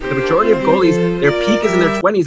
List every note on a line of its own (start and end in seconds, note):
0.00 0.17 C4
0.00 0.19 D#4
0.00 0.39 G4
0.00 1.23 C5
0.17 0.37 A#3
0.17 0.39 D4
0.39 0.59 A3
0.39 0.79 C4
0.39 0.59 F4
0.60 0.81 G3
0.60 0.79 G4
0.79 1.22 F3
0.79 1.61 F4
0.79 1.20 A4
1.22 1.63 A#3
1.22 2.01 A#4
1.22 1.62 D5
1.61 2.01 G3
1.61 2.01 G4
1.61 2.01 E5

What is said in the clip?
But the majority of goalies, their peak is in their 20s.